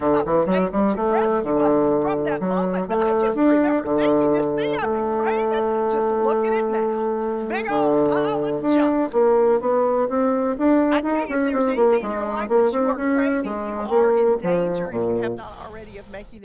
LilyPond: \new Staff \with { instrumentName = "bassoon" } { \time 4/4 \tempo 4 = 125 d8 e8 fis8 g8 a4 d4~ | d4 fis4 a4 d'4 | d2 a2~ | a1 |
d2 d'4 ais4 | b4 c'4 d'4 dis'8 cis'8 | c'8 ais8 gis4 ais8 c'8 cis'4 | gis4 ais4 f4 ais,4 | }